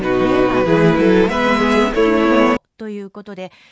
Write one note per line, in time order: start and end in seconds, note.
0.00 0.64 B2
0.00 0.65 D#4
0.00 0.65 F#4
0.00 1.28 B4
0.64 0.97 E3
0.64 1.30 E4
0.64 0.97 G#4
0.97 1.27 F#3
0.97 1.30 A4
1.27 1.92 G#3
1.27 1.94 B3
1.27 1.59 B4
1.27 1.93 E5
1.59 1.91 G#4
1.94 2.27 A3
1.94 2.57 A3
1.94 2.57 E4
1.94 2.57 C#5
2.29 2.57 B3